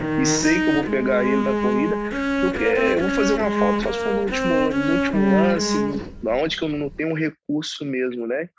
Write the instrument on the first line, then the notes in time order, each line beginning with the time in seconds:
cello
0.00 D#3
0.42 D#4
0.86 G#3
2.11 C#4
2.56 A#3
2.75 C4
2.99 C#4
3.40 G#3
3.84 A#3
4.30 C4
4.71 C#4
5.12 G3
5.55 G#3